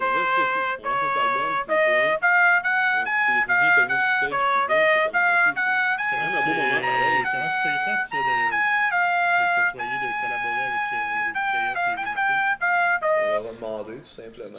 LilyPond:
\new Staff \with { instrumentName = "trumpet" } { \time 4/4 \tempo 4 = 143 c''2 cis''2 | dis''4~ dis''16 f''4 fis''4 gis''8.~ | gis''16 f''4 fis''4 cis''4 dis''8.~ | dis''16 f''4 fis''4 gis''4.~ gis''16~ |
gis''16 ais''4 fis''2 ais''8.~ | ais''16 gis''4 f''2 gis''8.~ | gis''2. g''4 | f''8 g''16 gis''16 g''4 f''4 dis''4 | }